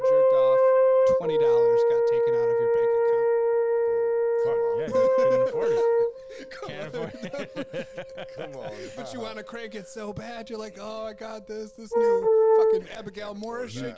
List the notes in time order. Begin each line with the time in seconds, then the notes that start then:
0.00 C5
1.23 A#4
4.90 C5
5.51 A#4
6.13 C5
11.91 A#4
12.22 A4